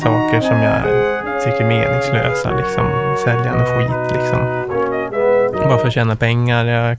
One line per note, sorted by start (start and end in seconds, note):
0.00 0.39 D#4
0.00 0.42 F#4
0.00 0.82 D#5
0.00 0.41 A#5
0.39 0.80 C4
0.39 0.81 D#4
0.39 0.82 G#5
0.81 1.23 G#3
0.81 2.44 G#4
0.81 1.22 C5
0.81 1.23 F#5
1.23 2.03 C#4
1.23 2.26 C#5
1.23 2.47 F5
2.03 2.44 C#3
2.26 2.46 B4
2.46 3.48 F#3
2.46 3.86 F#4
2.46 3.48 A#4
2.46 3.50 C#5
3.48 4.70 B2
3.48 3.88 B4
3.48 3.90 D#5
3.86 4.67 D#4
3.86 5.10 F#4
3.86 4.68 B4
4.68 5.10 A#3
4.68 5.13 C#4
4.68 4.89 C#5
4.91 5.11 D#5
5.10 5.51 G#3
5.10 5.54 B3
5.10 5.52 B4
5.10 5.52 E5
5.52 5.93 F#3
5.52 5.95 D#4
5.52 5.93 A#4
5.52 5.93 D#5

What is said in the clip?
saker som jag tycker är meningslösa, liksom sälja något skit liksom. Bara för att tjäna pengar. Jag